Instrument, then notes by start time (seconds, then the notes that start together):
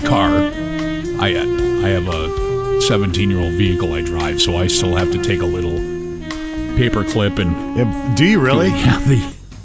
viola
0.00 D4
0.51 D#4
1.02 F4
2.06 G4
3.11 F4
6.20 D#4
7.25 C#4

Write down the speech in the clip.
car, I I have a 17 year old vehicle I drive, so I still have to take a little paper clip and. do you really? Yeah, the,